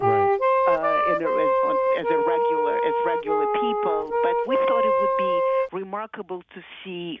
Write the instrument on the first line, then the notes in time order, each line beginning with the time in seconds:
saxophone
0.00 G4
0.39 C5
0.80 D5
1.23 C5
2.01 A#4
3.23 G#4
4.08 A#4
4.47 C5